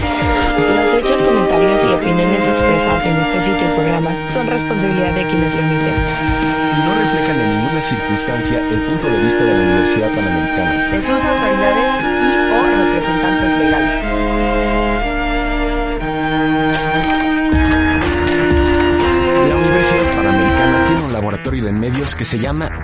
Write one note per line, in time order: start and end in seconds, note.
0.00 1.01 A#3
0.00 1.00 D4
0.00 0.50 A#4
0.00 1.01 F5
0.54 1.02 G#4
1.01 1.49 C4
1.01 3.00 D#4
1.01 2.02 G4
1.01 2.01 D#5
1.49 1.99 A#3
1.99 2.99 G#3
1.99 3.02 C5
1.99 4.01 F5
3.00 4.00 A#3
3.00 4.00 D4
3.00 11.02 A#4
4.00 7.99 D#3
4.00 9.02 D#4
4.00 9.01 G5
7.99 8.99 D#4
9.01 10.00 D4
9.01 10.01 F4
9.01 10.01 G#5
10.00 11.00 D#4
10.00 12.01 D#4
10.00 11.02 G5
11.01 12.01 C4
11.01 12.02 C5
11.01 13.01 G#5
12.01 13.01 D4
12.01 12.99 F4
12.01 14.02 A#4
12.99 14.99 D#4
12.99 14.01 D#4
12.99 14.01 G5
14.01 15.00 G#3
14.01 15.03 C5
14.01 15.99 F5
15.00 16.00 A#3
15.00 16.01 D4
15.00 19.01 A#4
15.99 17.00 D#3
15.99 18.00 D#4
15.99 17.49 G5
17.02 18.02 D#4
17.52 18.02 G#5
18.00 19.02 D4
18.00 19.98 F4
18.00 19.52 A#5
19.01 19.51 C4
19.01 20.51 C5
19.51 20.01 A#3
19.51 20.02 G#5
19.98 21.00 C4
19.98 20.98 E4
19.98 21.00 G5
20.52 21.00 A#4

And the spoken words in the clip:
Los hechos, comentarios y opiniones expresadas en este sitio y programas son responsabilidad de quienes lo emiten. y no reflejan en ninguna circunstancia el punto de vista de la Universidad Panamericana. de sus autoridades y o representantes legales. La Universidad Panamericana tiene un laboratorio de medios que se llama